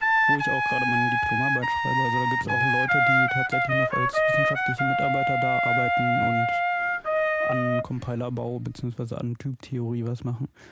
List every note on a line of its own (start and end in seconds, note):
0.00 0.39 A5
0.39 1.61 G#5
1.61 2.45 A#5
2.47 2.88 G#5
2.88 3.27 F5
3.27 3.48 F#5
3.51 3.68 F5
3.68 3.89 D#5
3.91 4.12 C#5
4.13 4.55 D#5
4.55 4.75 F#5
4.78 7.04 F5
7.04 7.87 D#5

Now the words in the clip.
wo ich auch gerade meine Diplomarbeit schreibe. Also da gibt es auch Mhm. Leute, die tatsächlich noch als wissenschaftliche Mitarbeiter da arbeiten und an Compilerbau beziehungsweise an Typtheorie was machen.